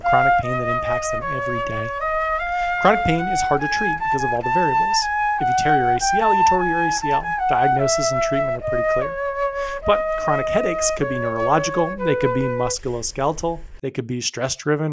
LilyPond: \new Staff \with { instrumentName = "flute" } { \time 4/4 \tempo 4 = 150 f''4 dis''2 cis''4~ | cis''4 dis''4 f''2 | fis''4 gis''4 a''8 gis''8 a''4~ | a''8 gis''4 fis''4. g''8 a''8~ |
a''8 gis''4 a''8 gis''8 fis''4 e''8~ | e''4. dis''4 cis''4.~ | cis''8 dis''2. cis''8~ | cis''2 b'2 | }